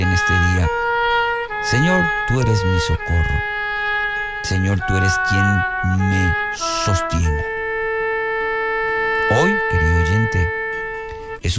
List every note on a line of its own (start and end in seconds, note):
0.00 0.60 G#4
0.62 1.48 A#4
1.48 2.38 G#4
2.38 2.98 A#4
2.98 4.78 G#4
4.79 5.98 F#4
5.98 6.58 G#4
6.59 7.19 E4
7.23 11.39 A4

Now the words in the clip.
en este día, Señor, tú eres mi socorro. Señor, tú eres quien me sostiene. Hoy, querido oyente, es